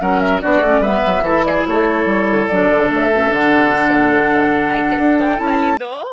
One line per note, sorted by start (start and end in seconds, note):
0.00 0.42 F#3
0.00 0.41 C#4
0.00 0.42 A#4
0.00 0.20 F#5
0.20 0.40 E5
0.41 0.60 B3
0.41 0.61 D4
0.41 0.81 F#4
0.41 0.82 D5
0.60 0.80 A3
0.60 0.83 C#4
0.80 1.01 G3
0.80 1.25 B3
0.80 1.22 B4
0.80 1.44 E5
1.06 1.21 F#3
1.21 1.62 E3
1.21 2.50 E4
1.21 1.45 A4
1.44 1.67 G#4
1.44 1.65 D5
1.67 2.05 A3
1.67 5.77 A4
1.67 2.47 C#5
2.05 2.47 G3
2.47 2.70 F#3
2.47 3.12 D4
2.47 2.89 D5
2.70 2.90 D3
2.90 3.31 A3
2.90 3.33 E5
3.13 3.28 C#4
3.28 4.97 D3
3.28 5.35 D4
3.28 5.19 F#5
4.97 5.39 D4
5.19 5.39 G5
5.35 5.77 C#4
5.35 5.77 E4
5.35 5.77 A5